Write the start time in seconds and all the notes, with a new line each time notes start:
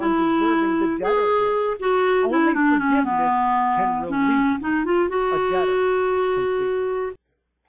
0.00 E4
1.01 G#4
1.79 F#4
2.29 E4
2.54 D4
2.79 C#4
3.04 B3
4.08 C#4
4.60 D#4
4.84 F4
5.08 F#4